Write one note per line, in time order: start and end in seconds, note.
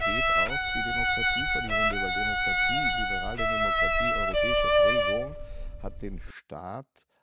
0.00 0.48 E5
0.48 1.68 F#5
1.69 1.92 E5
1.92 3.36 F#5
3.37 4.33 E5
4.33 5.29 D5